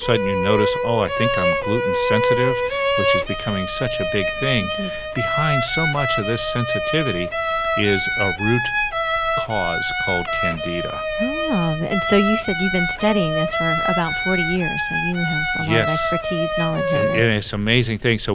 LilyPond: \new Staff \with { instrumentName = "violin" } { \time 4/4 \tempo 4 = 111 b'2 cis''4 b'4~ | b'4 cis''4 dis''2~ | dis''4. e''4 fis''8 e''8 dis''8~ | dis''4. e''4 fis''4 gis''8~ |
gis''8 e''4 fis''4. e''8 dis''8~ | dis''2 e''4 fis''4 | dis''4 e''4 fis''4 gis''4 | fis''4 e''4 dis''4 cis''4 | }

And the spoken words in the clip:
sudden you notice, oh, I think I'm gluten sensitive, which is becoming such a big thing. Behind so much of this sensitivity is a root cause called candida. Oh, and so you said you've been studying this for about 40 years, so you have a lot yes. of expertise, knowledge on it, this. And it's an amazing thing. So